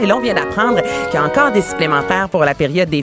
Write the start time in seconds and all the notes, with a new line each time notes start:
0.00 B3 D#4 F#4 D#5
0.29 A#3 C#4
0.54 G#3 B3 B4 F5
0.85 C#4
1.10 F#3 D#4 F#5
1.67 C#4 A#4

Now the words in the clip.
Et là, on vient d'apprendre qu'il y a encore des supplémentaires pour la période des